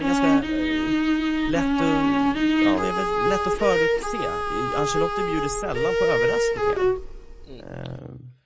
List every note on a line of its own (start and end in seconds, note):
0.00 0.41 C#4
0.42 1.53 D#4
1.53 2.34 C#4
2.34 2.76 D#4
2.77 3.59 G#4
3.59 4.00 A#4
4.01 5.75 G#4
5.75 6.57 A#4
6.57 6.76 G#4
6.76 6.97 F#4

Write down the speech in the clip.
är ganska eh, lätt att, ja, jag vet, lätt att förutse. Ancelotti bjuder sällan på överraskningar. Mm. Eh,